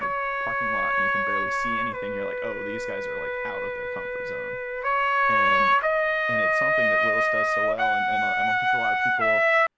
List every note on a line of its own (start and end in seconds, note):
0.00 1.93 C#5
1.93 4.83 B4
4.83 5.80 C#5
5.82 7.75 D#5
7.78 9.20 F#5
9.20 9.67 E5